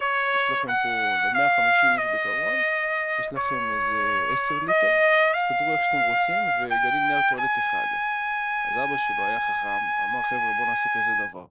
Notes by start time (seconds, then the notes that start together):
0.00 C#5
0.67 F#5
1.34 F5
1.97 D#5
3.35 C#5
4.67 D#5
5.33 F5
6.69 G5
7.37 G#5